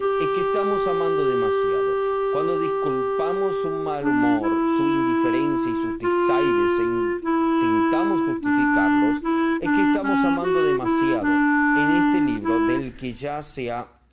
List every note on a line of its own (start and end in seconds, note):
0.00 3.99 G4
4.01 4.40 D4
4.40 6.00 E4
6.00 7.20 F4
7.22 8.40 E4
8.40 9.20 D4
9.21 9.61 E4
9.61 9.99 D4
9.99 10.39 C#4
10.40 10.80 F#4
10.81 11.19 E4
11.19 12.39 D4
12.41 12.81 E4